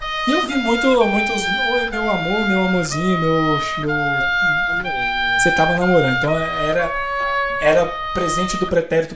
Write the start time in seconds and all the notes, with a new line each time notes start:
0.00 D#5
0.48 F5
1.00 G5
1.91 F5
2.90 D#5
3.87 F5
4.83 G5
5.81 F5
6.27 D#5
6.77 C#5
7.76 D#5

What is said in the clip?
E eu vi muito, muitos. Oi, meu amor, meu amorzinho, meu. meu Tá namorando. né? você tava namorando, então era. Era presente do pretérito